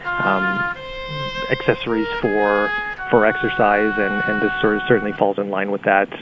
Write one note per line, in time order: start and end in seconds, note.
0.04 0.74 F4
0.74 1.86 C5
1.87 2.22 A#4
2.22 2.96 G#4
2.97 5.19 F#4